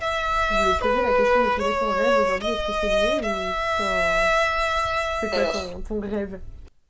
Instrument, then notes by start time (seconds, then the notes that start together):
violin
0.00 E5
0.81 B4
1.59 C#5
2.40 D#5
3.22 E5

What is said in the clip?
Je voulais te poser la question de quel est ton rêve aujourd'hui? Est-ce que c'est lié ou c'est quoi ton, rêve?